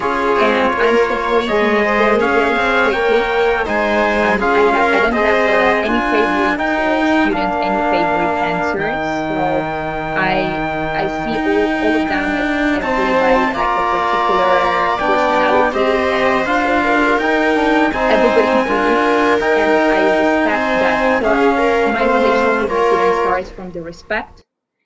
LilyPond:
<<
  \new Staff \with { instrumentName = "trumpet" } { \time 4/4 \tempo 4 = 82 cis''2 dis''4 f''4 | g''4 gis''4 f''4 dis''4 | gis''4 g''4 f''2 | g''1~ |
g''4. a''4 ais''4.~ | ais''8 g''4 dis''4 f''4 g''8~ | g''8 gis''2 g''4. | gis''4 f''2 cis''4 | }
  \new Staff \with { instrumentName = "viola" } { \time 4/4 gis'4 ais'8 cis''4 c''8 cis''4~ | cis''4 c''4 gis'8 ais'8 c''4 | ais'1~ | ais'1~ |
ais'4. c''4 d''4.~ | d''4. c''4. ais'4~ | ais'8 c''4 ais'2~ ais'8 | c''4 gis'8 ais'8 c''4 ais'4 | }
  \new Staff \with { instrumentName = "trombone" } { \time 4/4 f'2 gis'2 | ais'4 dis'4 f'8. cis'16 gis'4 | f'4 dis'4 d'2 | dis'1~ |
dis'2~ dis'8 f'4.~ | f'8 d'4 g'4 f'4 dis'8 | d'8 dis'4 f'4 dis'4.~ | dis'4 cis'4 c'4 f'4 | }
  \new Staff \with { instrumentName = "cello" } { \time 4/4 cis'8 c'8 ais4 gis4 cis'8 c'8 | ais4 gis4 cis'4 c'4 | d'4 dis'4 ais2 | dis2.~ dis8 dis'8~ |
dis'8 d'4 c'4 ais4.~ | ais8 b4 c'4 d'4 dis'8~ | dis'8 c'4 d'4 dis'4. | c'4 cis'4 a4 ais4 | }
>>